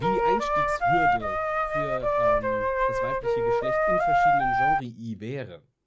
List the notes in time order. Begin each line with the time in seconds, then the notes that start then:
0.01 A#4
0.39 D5
0.80 F5
1.20 D#5
2.01 D5
2.41 C5
3.22 A#4
3.61 D#5
3.99 F5
4.39 G5